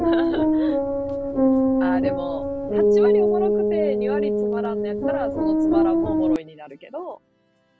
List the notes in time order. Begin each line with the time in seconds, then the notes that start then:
0.00 E4
0.37 D#4
0.68 C#4
1.35 C4
2.02 C#4
2.69 G#3
5.01 C#4
5.36 D#4
5.70 E4
6.04 D#4